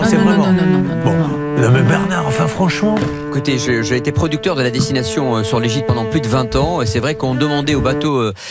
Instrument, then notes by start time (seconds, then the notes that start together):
cello
0.00 G3
0.42 F#3
0.86 E3
1.27 D3
1.71 G3
2.11 A3
2.58 D3
4.26 A3
7.25 D3
7.32 D4
7.66 D3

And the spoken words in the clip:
Ah, c'est non, non, vraiment. non, non, non, non, Bon. non, mais Bernard, enfin, franchement. Écoutez, j'ai été producteur de la destination euh, sur l'Égypte pendant plus de 20 ans. Et c'est vrai qu'on demandait euh,